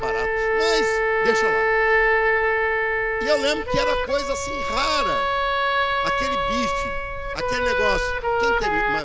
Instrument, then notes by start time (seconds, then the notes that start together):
oboe
0.00 A4
3.66 B4
4.07 C#5
7.38 B4
8.22 A#4
8.61 G#4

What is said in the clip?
barato. Mas, deixa lá. E eu lembro que era coisa assim rara. Aquele bife, aquele negócio. Quem teve uma,